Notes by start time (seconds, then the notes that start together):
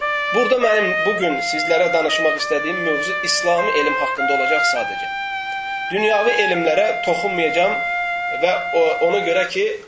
0.00 D5
0.60 D#5
1.20 F5
2.07 D#5
2.38 D5
3.57 C5
4.17 F5
4.75 G5
5.95 G#5
6.53 F5